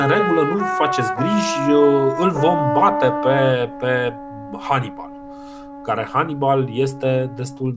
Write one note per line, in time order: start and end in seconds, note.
0.00 0.58 G#4
0.59 1.17 F#4
1.17 2.35 E4
2.37 3.54 D4
3.54 7.66 C#4